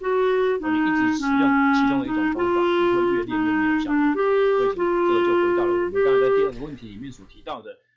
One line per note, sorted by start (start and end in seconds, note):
0.00 0.59 F#4
0.59 1.18 D#4
1.18 2.04 C#4
2.04 2.34 D#4
2.35 3.25 F4
3.26 3.85 D#4
3.85 4.14 D4
4.15 4.74 G4
4.76 5.91 F4
5.91 6.51 G4